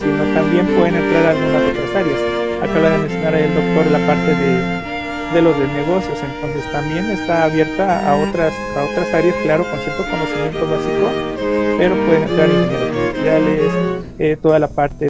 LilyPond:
<<
  \new Staff \with { instrumentName = "violin" } { \time 4/4 \tempo 4 = 137 g'4. a'8 ais'4 c''4 | d''2 e''4 f''4~ | f''1~ | f''2. g''4~ |
g''2 ais''4 gis''4~ | gis''2 f''2 | dis''2 c''4 ais'4 | d''4 dis''8 cis''8 c''4 cis''4 | }
  \new Staff \with { instrumentName = "violin" } { \time 4/4 d'2 g'4 f'4~ | f'2 g'4 a'4~ | a'2. ais'4~ | ais'1~ |
ais'2. c''4~ | c''2. ais'8 gis'8 | g'2 dis'2 | gis'4 g'8 f'8 dis'4 gis'8 fis'8 | }
  \new Staff \with { instrumentName = "viola" } { \time 4/4 ais4. c'8 d'4 c'4 | ais2. c'4~ | c'2. d'4~ | d'2. dis'4~ |
dis'1~ | dis'2. d'4 | ais2 gis4 ais4 | f'4 ais4 c'8 ais8 gis4 | }
  \new Staff \with { instrumentName = "cello" } { \time 4/4 g2. a4 | ais2 g4 f4~ | f2. ais4~ | ais2. dis'4~ |
dis'2 g4 gis4~ | gis2. ais4 | dis2 gis4 g4 | f4 dis4 gis8 fis8 f4 | }
>>